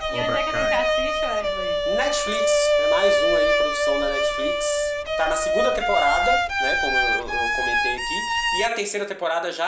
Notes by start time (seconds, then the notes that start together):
0.00 D#5
1.43 D5
5.06 D#5
5.80 F5
6.49 G5
7.27 G#5
7.97 A#5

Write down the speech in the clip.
E onde é que a gente assiste, Wesley? Netflix, é mais um aí, produção da Netflix tá na segunda temporada, né, como eu, eu, comentei aqui, e a terceira temporada já